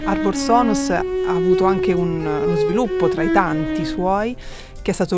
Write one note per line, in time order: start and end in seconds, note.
0.00 0.32 D#4
0.32 0.94 C#4
0.94 2.19 F#4
2.19 2.82 G#4
2.85 3.16 F#4
3.16 3.45 E4
3.45 4.08 D#4